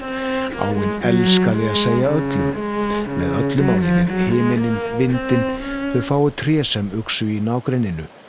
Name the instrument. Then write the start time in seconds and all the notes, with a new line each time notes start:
cello
0.00 C4
0.52 A#3
0.74 G#3
1.03 F#3
1.53 G#3
2.05 C#3
2.54 G#3
3.06 C#3
3.59 F#3
3.81 F3
4.08 F#3
4.32 G#3
4.57 A#3
5.12 C4
5.60 C#4